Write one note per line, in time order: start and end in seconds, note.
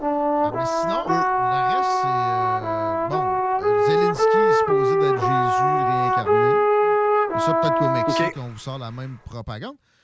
0.00 0.52 D4
0.54 1.05 E4
1.07 2.62 F#4
2.62 3.11 E4
3.11 3.62 F#4
3.62 4.13 G#4
4.18 4.67 A4
4.67 5.19 G4
5.21 6.24 F#4
6.25 7.29 G#4
7.29 8.32 E4